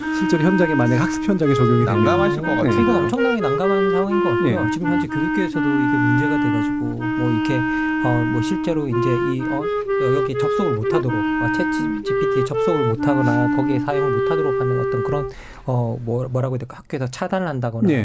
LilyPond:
\new Staff \with { instrumentName = "clarinet" } { \time 4/4 \tempo 4 = 125 dis'2. gis'4 | f'4 dis'8 f'4 ais'8 gis'8 g'8~ | g'8 f'4 dis'8 d'8 dis'4 d'8~ | d'2~ d'8 dis'4.~ |
dis'2~ dis'8 f'4 dis'8 | gis'8 g'4 gis'4 g'16 f'16 dis'4~ | dis'4 g'4 a'4 d'4~ | d'4 g'2. | }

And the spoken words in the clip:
실제로 현장에 만약 학습 현장에 적용이 되면 난감하실 것 같아요. 네. 이건 엄청나게 난감한 상황인 것 같고요. 네. 지금 현재 교육계에서도 이게 문제가 돼가지고 뭐 이렇게 어 뭐 실제로 이제 이어 여기에 접속을 못하도록 어, 챗 GPT에 접속을 못하거나 거기에 사용을 못하도록 하는 어떤 그런 어 뭐, 뭐라고 해야 될까 학교에서 차단을 한다거나 네.